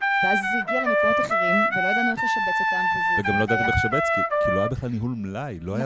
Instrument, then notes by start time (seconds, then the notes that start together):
trumpet
0.00 G5
0.42 F#5
0.67 E5
0.84 D5
1.29 E5
1.71 F#5
2.16 A5
3.23 G5
3.47 F#5
3.91 E5
4.30 D5